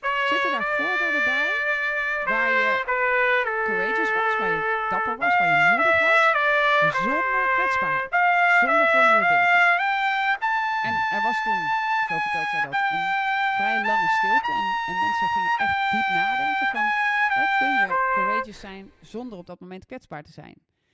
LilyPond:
\new Staff \with { instrumentName = "trumpet" } { \time 4/4 \tempo 4 = 104 cis''4 d''2. | c''4 b'4 a'2~ | a'4 f''4 e''4 d''4 | c''2 f''4 e''4 |
f''4 g''4 a''2~ | a''4 gis''4 g''2 | a''4 ais''2 g''4~ | g''4 gis''4 g''4 c''4 | }